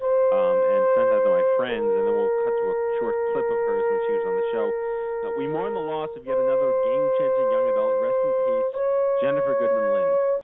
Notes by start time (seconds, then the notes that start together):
0.00 C5
1.68 A#4
6.26 C5
8.73 C#5